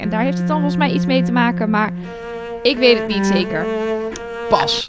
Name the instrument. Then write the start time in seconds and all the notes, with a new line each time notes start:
cello
0.02 F3
2.04 A#3
2.75 A3
3.10 G3
3.42 A3
4.15 A#3